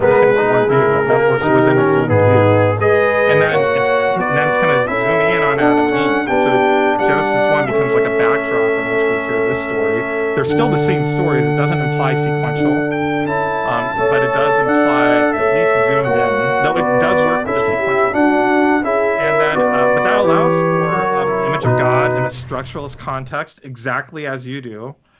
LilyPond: <<
  \new Staff \with { instrumentName = "trumpet" } { \time 4/4 \tempo 4 = 86 b'4 ais'2 gis'4 | dis''4 fis''4 d''4 e''4 | fis''4 g''4 fis''4 e''4~ | e''2. fis''4~ |
fis''2~ fis''8 g''8 a''4~ | a''4 fis''4 e''4 fis''4 | d''4 e''4 fis''4 e''4 | d''4 cis''2 b'4 | }
  \new Staff \with { instrumentName = "horn" } { \time 4/4 ais'8 gis'4. g'4 dis'4 | b'4 cis''4 b'4 a'4~ | a'4 g'4 d''4 a'4~ | a'1~ |
a'1 | cis''4 d''4 cis''2 | b'4 a'8 g'8 fis'4 gis'8 ais'8 | b'2 ais'4 fis'4 | }
  \new Staff \with { instrumentName = "trombone" } { \time 4/4 b8 dis'8 e'8 ais8 dis'8 cis'8 b4 | gis'4 fis'2 e'4 | d'8 cis'8 d'2 cis'4~ | cis'2. d'4~ |
d'2. e'4 | a'2. fis'4~ | fis'4 e'4 d'4 e'4 | fis'4 g'4 fis'8 e'8 dis'4 | }
  \new Staff \with { instrumentName = "tuba" } { \time 4/4 gis4 cis4 dis4 gis,4 | gis4 ais4 b4 cis'4 | d'4 b4 g4 a4~ | a2. d4~ |
d2 d'4 cis'4 | a4 d'4 a4 ais4 | b4 cis'4 d'4 cis'4 | b4 e4 fis4 b,4 | }
>>